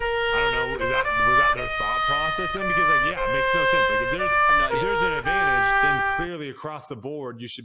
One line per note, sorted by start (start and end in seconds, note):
0.00 0.78 A#4
0.79 1.04 C5
1.04 1.56 D5
1.56 2.60 D#5
2.60 3.12 D5
3.16 4.18 C5
4.18 4.69 D5
4.69 5.21 A#4
5.24 6.27 G4